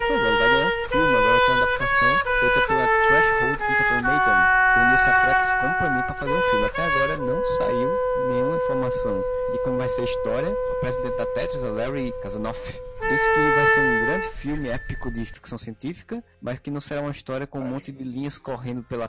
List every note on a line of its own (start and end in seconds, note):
0.00 0.87 A#4
0.90 1.79 B4
1.79 2.24 C#5
2.25 2.68 B4
2.68 3.57 A4
3.59 4.02 G#4
4.02 6.25 F#4
6.25 6.70 B4
6.74 7.18 C#5
7.18 13.00 B4
13.00 14.34 A4